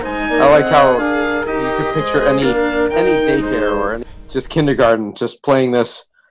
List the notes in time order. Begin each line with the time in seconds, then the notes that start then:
0.00 G#3 D#4 C5 G#5
0.27 A#3 D5
0.49 C4 G#4 D#5 F#5
0.96 D4 A#4 F5
1.46 D#4 G4 D#5
1.94 G#3 G#4 C5
2.42 A#3 D4 A#4 F5
2.89 D#3 D#4 G5
3.38 G#3 G#4 C5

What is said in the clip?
I like how you could picture any any daycare or any just kindergarten, just playing this,